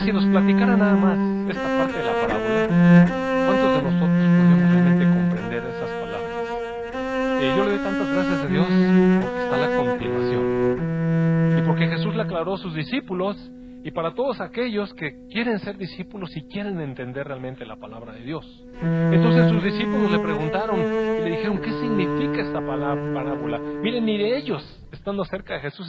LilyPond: \new Staff \with { instrumentName = "cello" } { \time 4/4 \tempo 4 = 78 g2 c'8 ais8 a8 f8 | c'4 f2 ais4~ | ais4 c'4 cis'4 fis4 | b4 b,4 e2 |
b1~ | b1~ | b8 e4 gis4 a4. | d1 | }